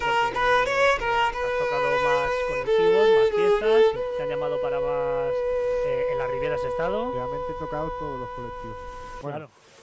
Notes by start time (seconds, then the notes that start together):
0.00 A#4
0.34 B4
0.65 C#5
0.99 A#4
1.33 B4
2.66 A4
3.31 G#4
3.63 A4
3.95 B4